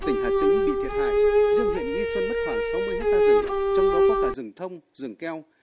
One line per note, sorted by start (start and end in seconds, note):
0.02 0.88 G4
0.88 1.75 G#4
1.75 3.01 A#4
3.01 3.44 G#4
3.48 4.34 G4